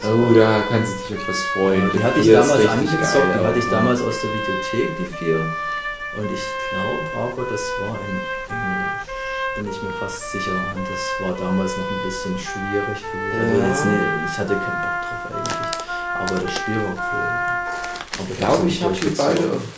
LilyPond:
\new Staff \with { instrumentName = "oboe" } { \time 4/4 \tempo 4 = 106 b'2 cis''4 d''8 c''8 | b'4 g'4 d''4 c''4~ | c''4 d''2 c''4~ | c''4 b'4 c''4 g'4 |
c''4 ais'4 d''4 c''4 | b'2 g'4 a'4 | g'4. f'4. e'4 | f'4 g'4 f'2 | }